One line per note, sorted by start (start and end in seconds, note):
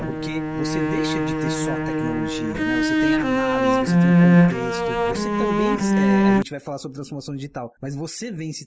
0.00 2.55 D#3
2.57 3.21 D#4
3.21 3.85 C4
3.86 4.50 F3
4.51 5.15 A#3
5.15 5.79 G#3
5.79 6.42 G3